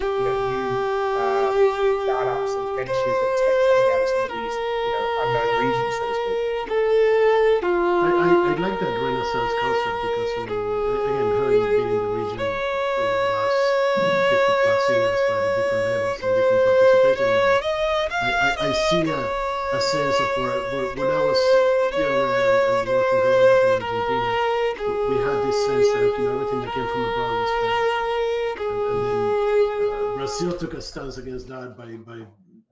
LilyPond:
\new Staff \with { instrumentName = "violin" } { \time 4/4 \tempo 4 = 63 g'2. c''4~ | c''8 ais'2~ ais'8 a'4 | f'4 ais'2 gis'4~ | gis'4 cis''2.~ |
cis''4 c''4 cis''8 dis''8 f''8 dis''8 | cis''2 c''4 cis''4 | c''4 ais'4 gis'2 | ais'2 gis'2 | }